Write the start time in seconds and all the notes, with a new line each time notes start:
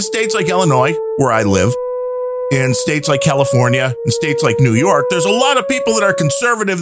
0.00 A4
1.29 B4
3.01 C#5
3.87 A#4
4.73 B4
5.57 C#5